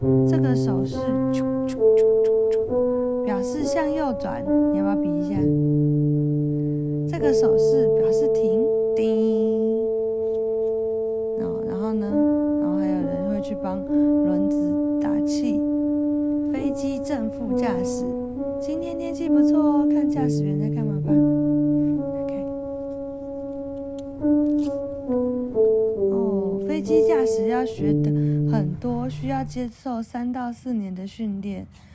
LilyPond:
\new Staff \with { instrumentName = "tuba" } { \time 4/4 \tempo 4 = 67 c4 c'4 a4 b4 | cis'4 d'4 d2 | a1~ | a4. d'4 cis'4 d'8~ |
d'2~ d'8 cis'4 b8~ | b8 cis'4 d'4 d4 d'8~ | d'8 cis'2~ cis'8 d'8 cis'8 | b8 a8 g4 a4 d4 | }